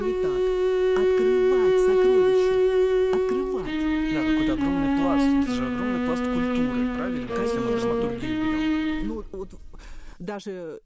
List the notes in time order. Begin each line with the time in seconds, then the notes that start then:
0.00 F#4
3.66 D#4
4.57 C#4
5.45 B3
7.28 A#3
8.22 D#4